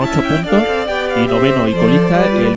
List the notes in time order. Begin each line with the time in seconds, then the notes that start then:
0.00 C#4 E4 E5 A5
0.23 G5
0.43 D4 A4 D5 F5
0.67 C4
0.86 B3 G4 G5
1.09 F5
1.27 C4 C5 E5
1.72 F3 A4 D5
2.12 G3 G4 B4
2.31 F4